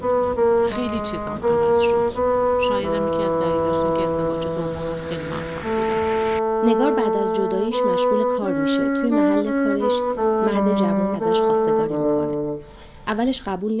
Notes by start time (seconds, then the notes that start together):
0.00 B3
0.35 A#3
0.69 G#3
1.41 A#3
2.14 B3
2.81 E3
5.62 A3
7.70 B3
8.41 C#4
9.09 D4
9.43 C#4
9.79 B3
10.15 A3
10.51 G3
11.18 A3
11.87 D3